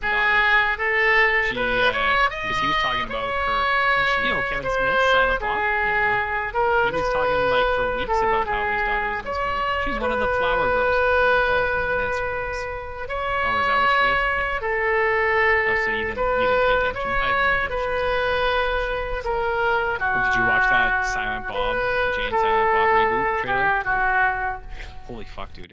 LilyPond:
\new Staff \with { instrumentName = "oboe" } { \time 4/4 \tempo 4 = 78 gis'4 a'4 b'8 cis''8 dis''4 | cis''2 c''4 gis'4~ | gis'8 ais'8 b'4. a'8 gis'4 | cis''4 b'2.~ |
b'4 cis''2 a'4~ | a'4 b'4 cis''4 b'4~ | b'4 ais'4 fis'2 | b'4 a'4. g'8 fis'4 | }